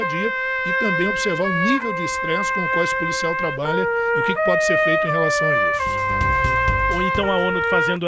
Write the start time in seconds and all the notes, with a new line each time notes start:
0.00 C5
1.43 C#5
1.81 C5
3.64 A#4
4.35 D#5
5.06 D5
5.79 C5
7.23 A#4